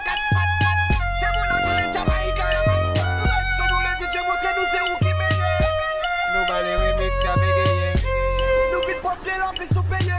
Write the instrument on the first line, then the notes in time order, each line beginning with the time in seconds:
violin
0.00 G#5
0.99 F5
2.03 D#5
3.02 F#5
4.00 F5
5.01 D#5
6.01 F5
6.51 D#5
6.99 C#5
8.03 C5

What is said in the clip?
cat, pat, pat, pat C'est bon, on tourne Jamaica Red, so nous les DJ, montrez-nous c'est où qui meilleur. Nous balles remix qu'a bégayé Nous vite pas bien